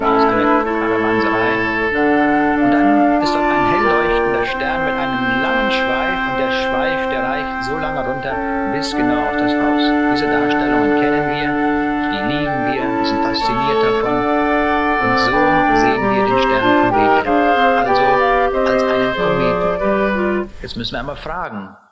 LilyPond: <<
  \new Staff \with { instrumentName = "flute" } { \time 4/4 \tempo 4 = 94 a'8 b'8 cis''2 fis''4 | f''4 a''4 g''2~ | g''1~ | g''2 fis''2~ |
fis''2.~ fis''8 g''8 | a''2 fis''2 | g''4 ais''4 a''8 g''8 f''4 | g''8 f''8 dis''4 d''2 | }
  \new Staff \with { instrumentName = "oboe" } { \time 4/4 e'4 a'2.~ | a'4 d''2 c''4~ | c''1~ | c''4 a'2.~ |
a'1~ | a'4 cis''4 d''2~ | d''4. c''4 ais'8 c''4 | d''4 c''2 b'4 | }
  \new Staff \with { instrumentName = "clarinet" } { \time 4/4 cis'8 d'8 e'2 d'4~ | d'4 f'2 e'4~ | e'1~ | e'2 d'2~ |
d'1 | e'4 a'2. | d'4 g'4 f'8 g'8 gis'4 | g'2 gis'4 g'8 f'8 | }
  \new Staff \with { instrumentName = "bassoon" } { \time 4/4 a2 a,4 d4 | d'2 ais4 c'4~ | c'1~ | c'4 cis'4 d'2 |
d2. d'4 | cis'4 a4 d'4. c'8 | b8 a8 g8 c'8 d'8 dis'8 d'8 c'8 | b4 c'4 f4 g4 | }
>>